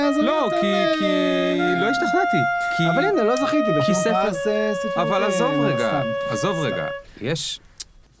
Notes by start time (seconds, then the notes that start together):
0.00 D#5
1.57 F5
3.12 D#5
4.31 C#5